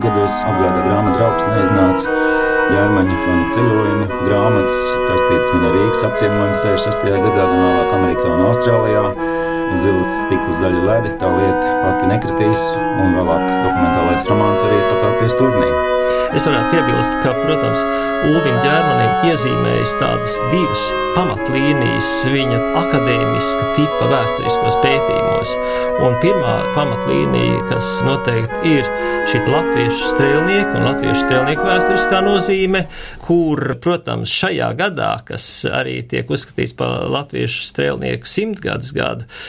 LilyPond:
<<
  \new Staff \with { instrumentName = "flute" } { \time 4/4 \tempo 4 = 59 gis'4. ais'8 b'4 cis''4 | dis''2 e''4 fis''4 | dis''4 gis''2 fis''4 | gis''4 fis''4 e''4 dis''4 |
gis''4 e''4 dis''16 fis''8. dis''4~ | dis''4 cis''4 e''2 | fis''8 e''8 dis''4 cis''2 | b'4 ais'4 gis'4 fis'4 | }
  \new Staff \with { instrumentName = "oboe" } { \time 4/4 dis'4 e'4 fis'4 gis'8 ais'8 | b'2. cis''4 | b'1~ | b'4 ais'8 c''8 cis''4 b'4 |
dis''4 cis''2. | c''4 gis'4 cis''2~ | cis''4. b'4. ais'4 | gis'4. fis'4 f'8 fis'4 | }
  \new Staff \with { instrumentName = "clarinet" } { \time 4/4 b4. cis'8 dis'4 e'4 | fis'2 gis'4 fis'4~ | fis'4 e'2 dis'4 | e'8 dis'8 cis'4 fis'2 |
dis'4 gis'4 a'4 gis'4~ | gis'8 fis'8 e'4 gis'2 | fis'1~ | fis'8 f'16 dis'16 cis'8 dis'8 gis8 cis'16 b16 ais4 | }
  \new Staff \with { instrumentName = "bassoon" } { \time 4/4 gis8 fis8 e4 dis4 cis4 | b,4 b8 ais8 gis4 ais4 | b4 e8 fis8 gis8 e8 b4 | e4 fis8 gis8 ais4 b4 |
c'4 cis'4 fis4 gis4 | gis,4 cis4 cis'4. b8 | ais4 b4 fis2 | gis4 ais8 b8 cis'4 dis4 | }
>>